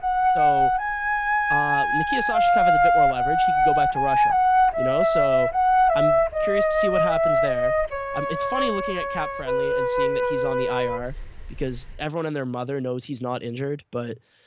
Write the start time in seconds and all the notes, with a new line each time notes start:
0.00 F#5
0.78 G#5
2.33 F5
3.14 F#5
3.94 G#5
4.31 F#5
4.72 E5
5.52 F#5
5.89 E5
6.32 D#5
7.10 E5
7.47 D#5
7.90 C#5
9.45 B4